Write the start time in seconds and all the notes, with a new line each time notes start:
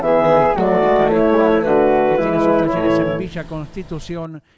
0.00 E3 B3 G#4 E5
0.54 F#3 A3 F#4 D5
0.82 G#3
1.07 A3 E4 C#5
1.61 D3 F#4 B4
2.17 E3 G#3 E4
2.68 A2 E3 C#5